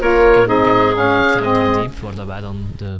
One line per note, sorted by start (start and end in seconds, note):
0.00 0.47 A#3
0.00 0.45 F4
0.00 0.47 A#4
0.00 0.47 C#5
0.45 0.94 C4
0.45 0.91 D#4
0.45 1.87 G#4
0.45 0.94 D#5
0.93 1.39 C#4
0.93 1.42 F5
1.39 1.86 G#3
1.39 1.88 C4
1.39 1.88 D#5